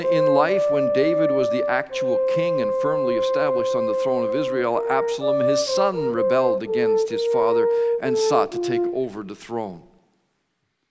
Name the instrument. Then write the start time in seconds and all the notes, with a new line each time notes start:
horn
0.00 C5
0.46 D5
1.90 C5
4.73 A#4
5.20 D5
5.67 C5
5.93 A#4
6.14 C5
6.65 A4
7.09 A#4
8.02 A4
8.51 F4